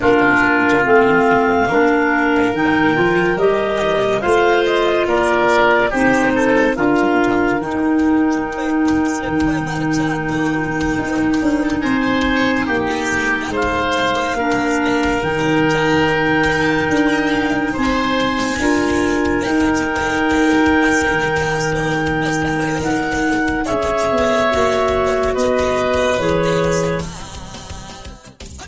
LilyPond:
<<
  \new Staff \with { instrumentName = "clarinet" } { \time 4/4 \tempo 4 = 71 ais'4 f''2 g''4 | dis''4 f''8 dis''8 d''4 c''4 | f''4 g''2.~ | g''2 gis''4 g''4 |
f''2 g''2~ | g''4 gis''2 g''4~ | g''2. fis''4 | e''2 dis''4 cis''4 | }
  \new Staff \with { instrumentName = "oboe" } { \time 4/4 f'2 ais'2~ | ais'4 c''4 ais'4 g'8 a'8 | ais'1~ | ais'2 c''4 g'4 |
c''4 ais'2.~ | ais'4 c''4 ais'2~ | ais'1 | cis''2 b'2 | }
  \new Staff \with { instrumentName = "clarinet" } { \time 4/4 d'4 c'4 d'4 dis'8 f'8 | g'4 f'2 dis'4 | f'4 dis'2.~ | dis'1~ |
dis'4 d'4 dis'2~ | dis'2 f'4 dis'4~ | dis'1 | gis'4 fis'2 gis'4 | }
  \new Staff \with { instrumentName = "tuba" } { \time 4/4 ais4 a4 ais4 dis8 f8 | g4 a4 ais4 c'4 | d'4 dis'2 dis4~ | dis4 dis'8 d'8 c'4 ais4 |
gis4 ais4 dis2 | d'4 c'4 d'4 dis'4~ | dis'4 dis2 dis'4 | cis'8 b8 ais4 b4 e4 | }
>>